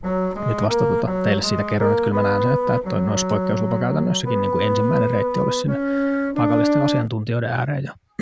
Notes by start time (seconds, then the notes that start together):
0.03 F#3
0.34 G#3
0.68 A#3
1.06 F#3
1.41 G#3
1.78 A#3
2.11 B3
2.84 F#3
4.24 B3
5.66 C#4
6.34 D4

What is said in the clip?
nyt vasta tota, teille siitä kerron, että kyllä mä näen sen, että, että noissa poikkeuslupakäytännöissäkin niin kuin ensimmäinen reitti olisi sinne paikallisten asiantuntijoiden ääreen ja,